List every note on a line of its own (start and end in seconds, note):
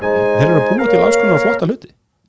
0.00 0.81 G#3
0.00 0.78 D#4
0.00 0.81 C5
0.00 0.78 G#5
0.78 1.61 A#3
0.78 1.59 A#4
0.78 1.59 F5
0.84 1.61 C#5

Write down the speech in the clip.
þeir eru að búa til alls konar flotta hluti.